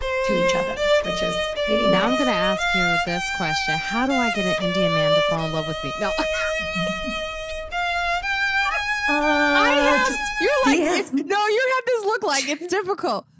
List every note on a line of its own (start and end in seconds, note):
0.01 0.76 C5
0.76 1.02 D5
1.03 1.55 D#5
1.56 2.07 D5
2.07 2.58 D#5
2.58 3.06 F5
3.06 4.09 G5
4.09 4.34 F5
4.34 4.60 D#5
4.60 5.37 D5
5.38 7.69 D#5
7.71 8.22 F5
8.22 8.70 G5
8.70 9.21 G#5
9.21 9.72 G5
9.76 10.74 G#5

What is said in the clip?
to, each other, which is really nice. Now I'm going to ask you this question: How do I get an Indian man to fall in love with me? No, Uh, I have. just you're like it's, no, you have this look like it's difficult.